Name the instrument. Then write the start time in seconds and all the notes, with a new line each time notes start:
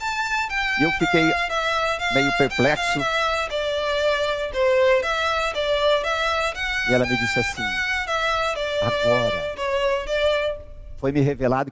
violin
0.00 A5
0.49 G5
0.99 F5
1.49 E5
1.98 F5
2.50 G5
2.75 F5
2.98 E5
3.50 D5
4.53 C5
5.02 E5
5.54 D5
6.03 E5
6.54 F#5
7.02 G5
7.56 F#5
8.06 E5
8.55 D5
9.56 C#5
10.06 D5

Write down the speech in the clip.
E eu fiquei meio perplexo. E ela me disse assim: agora foi me revelado